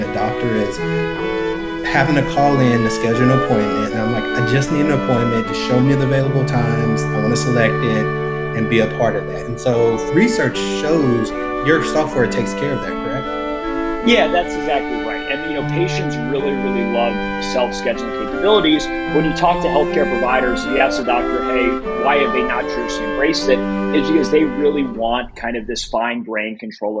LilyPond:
<<
  \new Staff \with { instrumentName = "oboe" } { \time 4/4 \tempo 4 = 77 b'2. cis''4 | d''8 e''8 fis''4 e''4. d''8~ | d''1~ | d''8 a'4 b'8 cis''8 d''4 e''8~ |
e''2~ e''8 fis''4.~ | fis''4 g''2 e''8 f''8 | g''4 a''8 g''8 f''4 e''4 | d''4 c''4 b'2 | }
  \new Staff \with { instrumentName = "violin" } { \time 4/4 fis'4 gis'8 a'8 b'4. a'8 | gis'4 fis'4 b'4 a'4 | fis'1~ | fis'8 a'4 g'4 fis'4 b'8~ |
b'8 a'2.~ a'8~ | a'4 b'2 g'4 | c''2. g'4 | a'2 g'2 | }
  \new Staff \with { instrumentName = "viola" } { \time 4/4 dis'4 e'2. | d'8 cis'8 d'2 cis'4 | a1~ | a8 d'2.~ d'8~ |
d'8 cis'8 d'8 e'8 cis'8 d'4.~ | d'2. c'8 d'8 | e'4 f'4 c'8 d'8 e'8 c'8 | a4 d'2. | }
  \new Staff \with { instrumentName = "double bass" } { \time 4/4 b4 e8 fis8 gis8 e8 a4 | b4. a8 g4 a4 | d1~ | d8 fis4 g8 a8 b8 a8 g8~ |
g8 a8 b8 cis'8 a8 d'4. | d4 g2 c'4~ | c'8 e8 f8 g8 a8 b8 c'4 | fis2 g2 | }
>>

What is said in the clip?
a doctor, is having to call in to schedule an appointment. And I'm like, I just need an appointment. Just show me the available times. I want to select it and be a part of that. And so research shows your software takes care of that, correct? Yeah, that's exactly right. And you know, patients really, really love self-scheduling capabilities. But when you talk to healthcare providers, if you ask the doctor, "Hey, why have they not traditionally embraced it?" Is because they really want kind of this fine-grained control